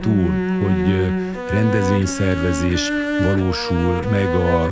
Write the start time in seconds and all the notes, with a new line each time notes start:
0.00 F#3
1.34 B3
2.02 C#4
2.72 D4
3.38 A#3
4.03 B3